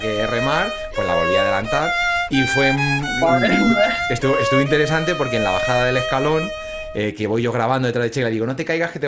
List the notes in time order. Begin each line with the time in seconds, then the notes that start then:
0.00 D#5
0.93 C#5
1.64 D#5
1.81 F5
2.32 G5
2.77 G#5
3.03 F#5
3.26 F5
4.21 C#5
4.65 D#5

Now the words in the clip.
que remar, pues la volvía a adelantar. Y fue... mm, mía. Estuvo, estuvo interesante porque en la bajada del escalón, eh, que voy yo grabando detrás de Che, le digo, no te caigas que te